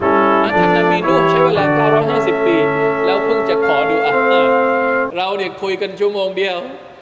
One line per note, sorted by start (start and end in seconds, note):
0.00 0.49 G3
0.00 0.50 C#4
0.00 0.51 E4
0.00 0.48 A4
0.48 1.01 D4
0.48 1.02 A4
0.48 0.99 D5
0.54 1.03 F3
1.01 1.55 E3
1.01 1.54 E4
1.01 1.54 G4
1.01 1.52 C#5
1.54 2.04 D3
1.54 2.02 F#4
1.54 4.11 A4
1.54 2.06 D5
2.02 5.10 A3
2.02 4.07 C#4
2.02 3.61 E5
3.61 5.10 F5
4.11 5.10 C4
4.11 5.10 C5